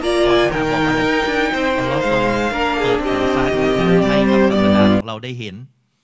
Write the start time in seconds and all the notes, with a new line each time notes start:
0.00 A#3 F4 D5 A#5
0.28 G#5
0.50 D#3 D#4 A#4 G5
1.00 D#4
1.25 D4
1.52 C4 C5
1.79 A#3
2.00 G#3 F5
2.51 A#3 D4 A#4
2.77 G#4
2.99 C4 G4 D#5
3.52 D#3 C4
3.77 F3
4.00 G3 D5
4.26 C5
4.50 G2 B3 D5
4.77 F4